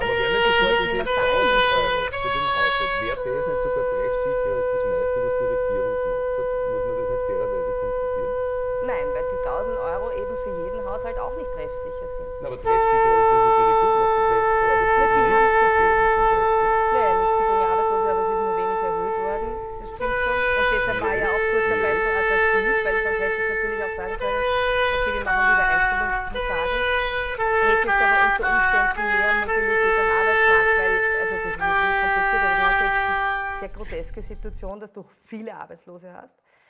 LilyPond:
\new Staff \with { instrumentName = "oboe" } { \time 4/4 \tempo 4 = 57 ais'4 b'4 cis''4 b'4~ | b'1~ | b'1 | a'1~ |
a'2. b'4 | a'2. b'4 | fis'4 b'4 a'8 g'8 fis'8 gis'8 | a'2 g'2 | }